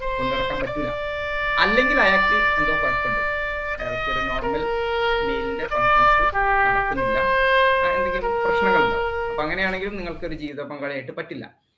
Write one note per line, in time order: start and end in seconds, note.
0.00 0.63 C5
0.65 3.78 D5
3.78 4.41 D#5
4.42 5.68 A#4
5.70 6.32 D5
6.32 6.96 G4
6.96 8.21 C5
8.21 9.48 A#4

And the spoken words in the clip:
കൊണ്ടുനടക്കാൻ പറ്റൂല. അല്ലെങ്കിൽ അയാൾക്ക് എന്തോ കുഴപ്പമുണ്ട്. അയാൾക്ക് ഒരു നോർമൽ മെയിലിന്റെ ഫങ്ഷൻസ് നടക്കുന്നില്ല. എന്തെങ്കിലും പ്രശ്നങ്ങൾ ഉണ്ടാവും അപ്പൊ അങ്ങനെയാണെങ്കിലും നിങ്ങൾക്ക് ഒരു ജീവിത പങ്കാളിയായിട്ട് പറ്റില്ല.